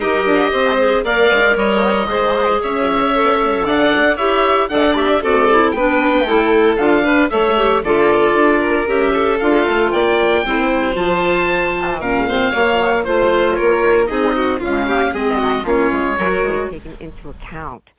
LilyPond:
<<
  \new Staff \with { instrumentName = "oboe" } { \time 4/4 \tempo 4 = 115 dis''2 f''4 dis''4~ | dis''4 e''2 fis''4 | e''4 fis''8 e''8 d''4 g''4~ | g''4 f''4 e''4 d''4~ |
d''4 e''4 f''4 g''4~ | g''4 a''2 f''4~ | f''4 c''4 cis''4 dis''4 | f''4 dis''4 cis''2 | }
  \new Staff \with { instrumentName = "violin" } { \time 4/4 ais'4 c''4 d''4 cis''4 | c''4 cis''2 d''4 | cis''4 d''4 a'4 b'4 | a'4. b'8 cis''4 a'4~ |
a'8 ais'4 a'4. d''4 | c''2. ais'8 c''8 | cis''4 c''4 ais'4 gis'8 fis'8 | f'8 g'8 gis'8 fis'8 f'4 ais'4 | }
  \new Staff \with { instrumentName = "clarinet" } { \time 4/4 g'4. gis'8 ais'2 | gis'2 a'2 | g'4 a'8 g'8 fis'8 e'8 d'4 | e'4 f'8 d'8 a'8 g'8 f'4~ |
f'4 g'4 f'2 | e'4 f'2 cis'8 c'8 | ais4 f'2 dis'4 | gis8 ais8 c'4 cis'4 fis'4 | }
  \new Staff \with { instrumentName = "bassoon" } { \time 4/4 dis'8 d'8 c'4 ais8 gis8 g4 | gis4 cis'2 d'4 | e'4 d'4 c'4 b4 | a4 d'4 a4 d4 |
d'4 cis'4 d'8 a8 ais4 | c'4 f2 ais,4 | ais4 a4 ais4 c'4 | cis'4 gis4 ais8 gis8 fis8 gis8 | }
>>